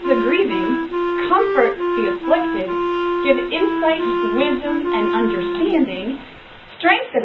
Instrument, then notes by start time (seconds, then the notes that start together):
clarinet
0.00 F4
0.46 E4
0.88 F4
1.33 G4
1.76 F4
2.19 E4
2.64 F4
3.51 E4
3.95 F4
4.61 E4
4.81 F4